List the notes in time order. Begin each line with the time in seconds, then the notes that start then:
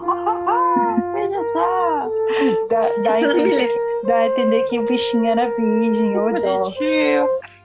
0.01 F4
1.34 A#4
2.02 A4
2.69 A#4
4.04 C5
4.69 A#4
6.75 C5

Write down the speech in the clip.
Veja só! Dá, dá, a entender que, dá a entender que o bichinho era virgem, ou dó.